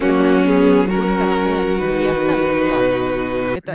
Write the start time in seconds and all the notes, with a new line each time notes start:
0.00 F#3 A#3 C#4 F#4
0.44 B3 G#4
0.87 C#4 F#4 A#4
1.78 D#3 D#4 B4
2.70 B2